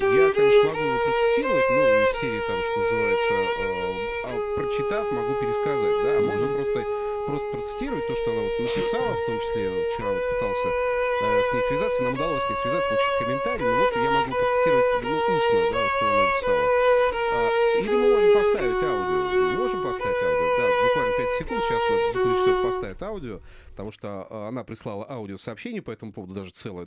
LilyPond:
\new Staff \with { instrumentName = "violin" } { \time 4/4 \tempo 4 = 84 g'8 gis'8 ais'4 c''4 ais'4~ | ais'2 gis'2~ | gis'2. ais'4~ | ais'2 b'2~ |
b'4 cis''2 b'8 ais'8 | b'4 ais'4 cis''4 b'4 | ais'4 gis'4 fis'2 | b'2 ais'4 fis'4 | }